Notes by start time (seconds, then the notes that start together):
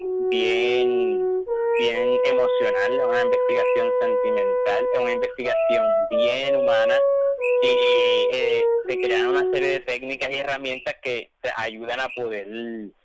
0.00 F#4
1.46 A#4
1.94 B4
5.44 E5
6.11 D5
6.42 C#5
7.38 B4
8.38 A#4
8.84 F#4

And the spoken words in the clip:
bien bien emocional, es una investigación sentimental, es una investigación bien humana y eh, se crean una serie de técnicas y herramientas que te ayudan a poder